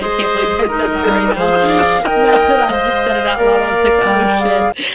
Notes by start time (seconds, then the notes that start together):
0.00 G#3 G#4 C5 D#5
0.68 D#4 A#4
1.05 G3
1.35 F3 G#4 C5 F5
1.68 D5
2.00 D#3 A#4 D#5 G5
2.69 G#3 C5 F5
3.36 A#3 A#4 D5
4.04 G3 G5
4.38 G#4 F5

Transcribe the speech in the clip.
I can't believe I said that right now. now that I've just said it out loud, I was like, oh shit.